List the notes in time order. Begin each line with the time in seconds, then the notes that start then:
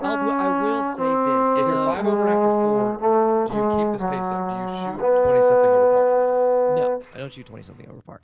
0.00 C#4
0.97 C4
2.00 G#3
2.99 A3
3.52 G#3
3.99 F#3
5.00 B3